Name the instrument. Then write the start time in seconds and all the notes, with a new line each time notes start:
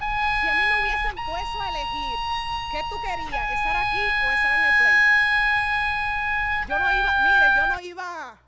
oboe
0.00 G#5
1.16 A#5
3.32 G#5
6.69 G5